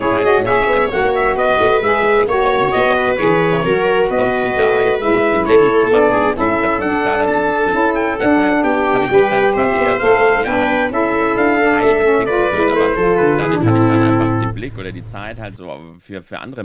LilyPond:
<<
  \new Staff \with { instrumentName = "trumpet" } { \time 4/4 \tempo 4 = 132 cis''8 dis''8 e''4 fis''8 e''8 dis''4 | e''4 cis''4 dis''4 cis''4~ | cis''4 dis''2 e''4 | cis''4 d''4 e''4 fis''4 |
a''4. g''8 fis''4 g''4~ | g''4 e''4 f''4 g''4 | e''4 f''4 e''4 d''4 | c''4 b'4 a'2 | }
  \new Staff \with { instrumentName = "viola" } { \time 4/4 gis'4 cis''2 b'4~ | b'4 cis''4. b'4. | ais'4 b'2. | a'4. gis'8 a'2~ |
a'2. g'4 | b'4 c''2 b'4 | a'2. b'4~ | b'8 a'4 gis'8 e'2 | }
  \new Staff \with { instrumentName = "saxophone" } { \time 4/4 e'8 fis'8 gis'4 fis'2 | gis'4 fis'2 gis'4 | fis'2. e'4~ | e'4 d'4 e'4 d'4~ |
d'4 e'4 d'2 | g'2 a'4 d'4 | e'4. d'4 cis'8 f'8 e'8~ | e'8 f'4 e'16 d'16 c'2 | }
  \new Staff \with { instrumentName = "tuba" } { \time 4/4 cis'4. b8 ais4 b8 a8 | gis4 ais4 b4 e4 | fis4 b4 a4 gis4 | a4 b4 cis'4 d'4~ |
d'4 cis'4 d'4 b4 | g4 c'8 b8 a4 b4 | cis'4 d'4 a4. gis8 | a8 f8 d8 e8 a,2 | }
>>